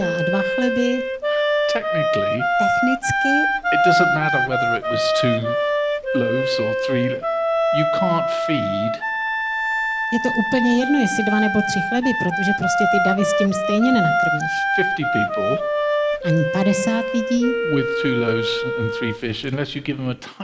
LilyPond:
\new Staff \with { instrumentName = "clarinet" } { \time 4/4 \tempo 4 = 100 c''2 d''4 dis''4 | f''4 g''4 f''4 g''8 f''8 | dis''4 d''4 c''2 | e''2. a''4~ |
a''2 g''2 | a''8 g''8 f''4 d''8 dis''8 f''4 | g''4 f''8 dis''8 d''4 c''4~ | c''4 ais'2. | }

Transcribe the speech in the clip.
a dva chleby. Technically, Technicky it doesn't matter whether it was two loaves or three. You can't feed je to úplně jedno, jestli dva nebo tři chleby, protože prostě ty davy s tím stejně nenakrmíš. 50 people Ani 50 lidí, with two loaves and three fish unless you give them a